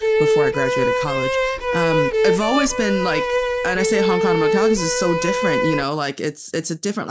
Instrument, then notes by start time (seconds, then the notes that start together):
violin
0.00 A4
0.52 B4
1.05 C5
1.60 B4
2.11 A4
2.40 D5
2.68 B4
3.76 A4
4.75 B4